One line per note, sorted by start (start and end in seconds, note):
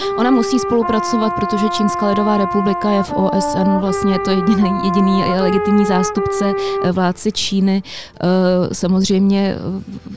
0.00 0.77 G4
0.80 3.07 F4
3.07 3.84 D4
3.85 4.60 G4
4.60 5.37 F4
5.39 6.15 G#4
6.15 6.92 G4